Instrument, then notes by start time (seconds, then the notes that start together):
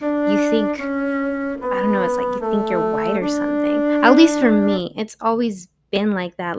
bassoon
0.00 D4
0.77 C#4
1.61 B3
2.40 A3
3.20 D4